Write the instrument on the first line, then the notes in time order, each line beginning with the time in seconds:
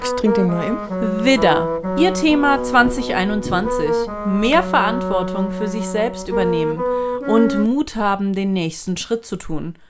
bassoon
0.00 B3
0.25 A#3
0.47 G#3
0.88 F#3
1.34 E3
1.83 F#3
2.26 B2
3.62 B3
3.84 A#3
4.06 G#3
4.52 F#3
6.29 A#3
6.75 B3
7.20 C#4